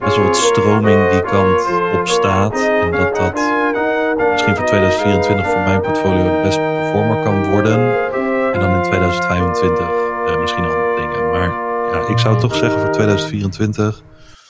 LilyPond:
<<
  \new Staff \with { instrumentName = "trumpet" } { \time 4/4 \tempo 4 = 144 cis''2 dis''4 cis''4 | c''4 cis''4 dis''4 f''8 fis''8 | gis''4 fis''4 f''4 dis''4 | f''2 g''2~ |
g''2~ g''8 f''4 e''8~ | e''8 f''2 d''4.~ | d''1~ | d''2 ais'2 | }
  \new Staff \with { instrumentName = "horn" } { \time 4/4 gis'4 ais'4 c''4 ais'4 | a'4 ais'4 gis'2 | ais'2~ ais'8 gis'8 fis'4 | b'4 ais'2.~ |
ais'2 c''2~ | c''2~ c''8 ais'4.~ | ais'1~ | ais'4. gis'8 g'2 | }
  \new Staff \with { instrumentName = "trombone" } { \time 4/4 f'2 fis'4 f'4~ | f'2 dis'4 cis'8 dis'8 | f'4 dis'4 d'4 dis'4~ | dis'4 d'4 dis'2~ |
dis'4. g'4 gis'4 g'8~ | g'8 f'2.~ f'8~ | f'1~ | f'2 dis'2 | }
  \new Staff \with { instrumentName = "tuba" } { \time 4/4 cis'8 c'8 ais4 a4 ais4 | f4 ais4 c'4 cis'4 | d'4 dis'4 ais4 b8 ais8 | gis4 ais4 dis2~ |
dis4. dis'4 gis8 ais8 c'8~ | c'8 f2 ais4.~ | ais1~ | ais4 ais,4 dis2 | }
>>